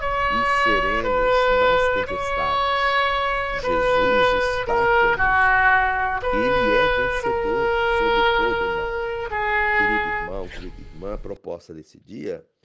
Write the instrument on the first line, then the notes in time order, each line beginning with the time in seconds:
oboe
0.00 C#5
1.03 B4
2.06 C#5
3.63 B4
4.66 A#4
5.17 F#4
6.22 B4
7.22 A#4
9.30 G#4